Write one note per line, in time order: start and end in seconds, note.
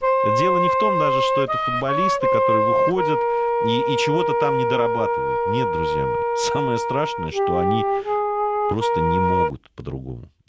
0.01 1.47 C5
1.47 1.83 D#5
1.85 2.20 C#5
2.20 2.93 C5
2.95 7.31 A#4
7.31 8.02 G4
8.02 8.75 G#4
8.78 9.50 A#4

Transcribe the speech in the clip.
Дело не в том даже, что это футболисты, которые выходят и, и чего-то там не дорабатывают. Нет, друзья мои. Самое страшное, что они просто не могут по-другому.